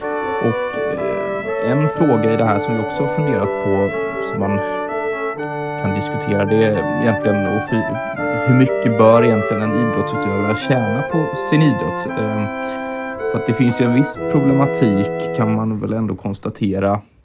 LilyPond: <<
  \new Staff \with { instrumentName = "trumpet" } { \time 4/4 \tempo 4 = 123 d''2 e''2 | fis''2. e''4~ | e''4 d''4 e''4 fis''4~ | fis''4~ fis''16 g''8 a''4 g''4 a''16~ |
a''16 g''8 f''4 e''8 f''16 g''16 e''4 d''16~ | d''8. f''4 g''4 a''4~ a''16~ | a''8. g''2~ g''16 fis''4~ | fis''4 e''2. | }
  \new Staff \with { instrumentName = "horn" } { \time 4/4 a'4 b'8 d''4. cis''4 | d''4 a'4 b'2 | a'1~ | a'4.~ a'16 d''2 e''16~ |
e''8. d''2 cis''4 a'16~ | a'4.~ a'16 c''2~ c''16~ | c''1 | b'8 a'8 gis'2. | }
  \new Staff \with { instrumentName = "trombone" } { \time 4/4 fis'2 e'4 a'4~ | a'4 d'2. | cis'4 d'4. cis'8 d'4~ | d'4.~ d'16 fis'4 g'8 fis'8 e'16~ |
e'8. a'4 ais'4 a'8 g'8 f'16~ | f'4.~ f'16 e'4 f'4~ f'16~ | f'8. e'2.~ e'16 | dis'4 b2. | }
  \new Staff \with { instrumentName = "tuba" } { \time 4/4 d'8 cis'8 b8 a8 g4 a4 | d4 d'8 cis'8 b8 a8 g4 | a8 g8 fis4 a4 d4~ | d2 d'4.~ d'16 cis'16~ |
cis'8. d'4 g4 a4 d16~ | d8. d'4 c'8 ais8 a8 g8 f16~ | f8. c'2~ c'16 a4 | b4 e2. | }
>>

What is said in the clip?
och eh, en fråga i det här som vi också har funderat på som man kan diskutera det är egentligen och hur mycket bör egentligen en idrottsutövare tjäna på sin idrott? Ehm, för att det finns ju en viss problematik kan man väl ändå konstatera